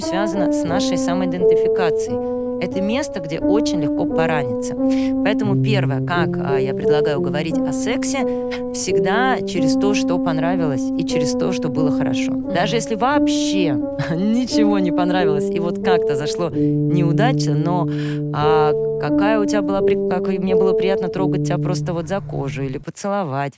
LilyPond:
\new Staff \with { instrumentName = "tuba" } { \time 4/4 \tempo 4 = 88 e'8 d'8 c'4 a4 b4 | cis'4 d'4 b4 c'4 | c4 f8 g8 a8 f8 c'4 | b4 g4 c'2~ |
c'16 b4 c'4 cis'4 d'8.~ | d'16 cis'4 d'4 g4 a8.~ | a16 d2~ d8. a4 | d'4 g4 a4 d4 | }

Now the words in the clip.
связана с нашей самоидентификацией. Это место, где очень легко пораниться. Поэтому первое, как а, я предлагаю говорить о сексе, всегда через то, что понравилось, и через то, что было хорошо. Даже Мгм. если вообще ничего не понравилось, и вот как-то зашло неудачно, но а, какая у тебя была, как мне было приятно трогать тебя просто вот за кожу или поцеловать